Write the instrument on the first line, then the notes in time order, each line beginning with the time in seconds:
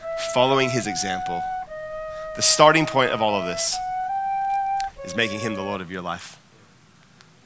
flute
0.00 E5
0.83 F#5
1.66 D#5
3.27 E5
3.70 F#5
4.08 G5
4.96 C#5